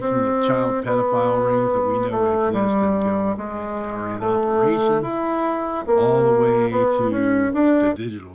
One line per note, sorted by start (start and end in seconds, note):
0.00 0.83 C4
0.85 2.10 B3
2.10 2.52 A3
2.52 3.36 G3
3.37 4.19 G#3
4.19 5.01 A3
5.01 5.84 E4
5.86 6.70 A#3
6.70 7.11 B3
7.11 7.52 C#4
7.53 7.95 D4